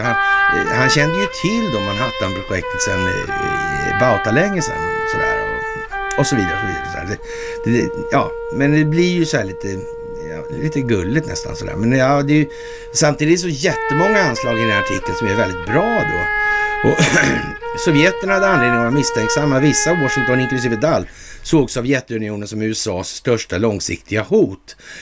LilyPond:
\new Staff \with { instrumentName = "oboe" } { \time 4/4 \tempo 4 = 92 g'4 a'8 b'8 c''2 | b'4 g'2 a'4~ | a'4 g'2 ais'4~ | ais'1~ |
ais'1~ | ais'4 a'4 c''4 ais'4 | gis'2. ais'4 | f'4 ais'4 gis'2 | }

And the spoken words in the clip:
Han, eh, han kände ju till då Manhattan-projektet sen eh, sedan. Sådär, och, och så vidare. Och så vidare så det, det, ja, men det blir ju så här lite, ja, lite gulligt nästan sådär. Men ja, det är ju, samtidigt är det så jättemånga anslag i den här artikeln som är väldigt bra då. Och Sovjeterna hade anledning att vara misstänksamma. Vissa, Washington inklusive Dall, såg Sovjetunionen som USAs största långsiktiga hot